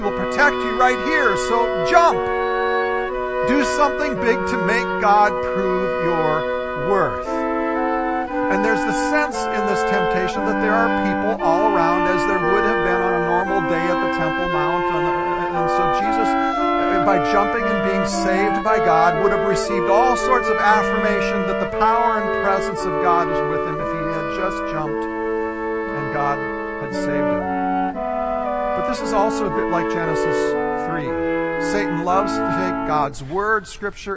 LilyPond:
<<
  \new Staff \with { instrumentName = "flute" } { \time 4/4 \tempo 4 = 58 dis''4. e''8 fis''4 dis''4 | cis''4 dis''2 e''8 fis''8 | g''4 fis''4 g''4 a''4 | g''2 a''4 g''4 |
f''4 e''8 f''16 g''16 f''8 e''8 d''4 | e''2 d''2 | cis''2 d''8 fis''8 e''8 d''8 | cis''4 b'2 a'4 | }
  \new Staff \with { instrumentName = "oboe" } { \time 4/4 b'2 cis''4 b'4 | ais'4 b'2 a'4 | b'4 c''4 b'4 d''4~ | d''4 c''2 d''8 e''8~ |
e''8 d''4 cis''4. d''4~ | d''4 cis''4 a'4 b'4 | a'2. b'4~ | b'8 a'4. gis'4 e'4 | }
  \new Staff \with { instrumentName = "clarinet" } { \time 4/4 fis'1~ | fis'2. e'4 | d'4 a'4 d'4 f'4~ | f'4 e'4 f'4. e'8 |
f'8 a'8 ais'8 e'8 a'8 g'8 f'8 g'16 a'16 | ais'4 a'8 g'8 fis'4 e'4~ | e'2 d'8 cis'8 b4 | cis'8 e'8 fis'8 b8 e'8 d'8 cis'4 | }
  \new Staff \with { instrumentName = "bassoon" } { \time 4/4 b,4 b4 ais4 b4 | fis4 b2 c'4 | b4 a4 g4 d'4 | ais4 c'4 f'4 b8 cis'8 |
d'4 g4 a4 ais8 a8 | g4 a4 d4 gis4 | a4 gis4 fis4 gis4 | a4 d4 e4 a,4 | }
>>